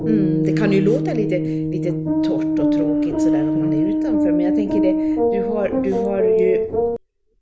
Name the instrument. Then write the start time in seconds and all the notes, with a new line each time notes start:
tuba
0.00 D#3
2.05 D#4
2.57 D4
3.12 D#4
4.12 D4
4.68 D#4
5.17 A#3
5.71 C4
5.92 A#3
6.17 A3
6.72 A#3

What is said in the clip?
Mm, det kan ju låta lite, lite torrt och tråkigt sådär om man är utanför, men jag tänker det, du har, du har ju